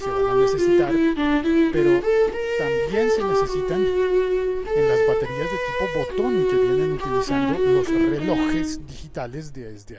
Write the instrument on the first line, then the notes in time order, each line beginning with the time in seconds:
viola
0.00 G4
0.57 F4
0.88 E4
1.16 D4
1.43 E4
1.74 F4
2.02 A4
2.32 A#4
2.92 A4
3.20 G4
3.47 F#4
4.66 A4
5.24 B4
6.10 F#4
7.00 G4
7.27 C#4
7.54 F#4
7.87 E4
8.19 D#4